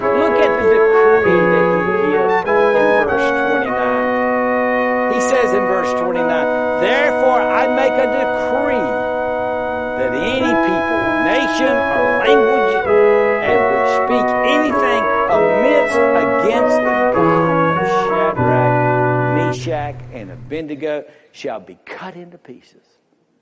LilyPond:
<<
  \new Staff \with { instrumentName = "trumpet" } { \time 4/4 \tempo 4 = 98 cis''2.~ cis''8. a''16 | gis''4 fis''4 dis''2~ | dis''2 fis''2~ | fis''1~ |
fis''4 gis''2. | fis''4 e''2 dis''4 | cis''4 e''2 dis''4 | cis''2 b'2 | }
  \new Staff \with { instrumentName = "horn" } { \time 4/4 gis'4 a'4 b'4 a'4 | b'4 cis''4 b'2~ | b'1~ | b'1~ |
b'2. cis''4~ | cis''4 b'4 cis''4 b'4 | gis'8 ais'8 b'4 cis''4. b'8~ | b'4 ais'4 fis'2 | }
  \new Staff \with { instrumentName = "trombone" } { \time 4/4 e'4. fis'8 gis'4. fis'8 | e'8 dis'8 cis'4 fis'2~ | fis'2 dis'2~ | dis'1~ |
dis'4 e'2. | fis'4 gis'4 fis'2 | e'4 dis'4 cis'4 dis'8 fis'8 | gis'8 cis'8 fis'8 e'8 d'2 | }
  \new Staff \with { instrumentName = "tuba" } { \time 4/4 cis'8 b8 a4 f4 fis4 | gis4 ais4 b2~ | b1~ | b1~ |
b4 e'4 dis'4 cis'8 b8 | a4 gis4 ais4 b4 | cis'4 gis4 ais4 b4 | e4 fis4 b,2 | }
>>